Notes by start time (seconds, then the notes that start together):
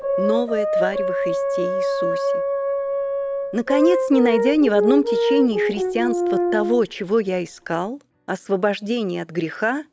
0.00 C#5
0.47 D#5
0.92 C#5
3.66 C5
4.12 A#4
4.60 G#4
5.04 A#4
5.51 G#4
5.76 F#4
5.94 F4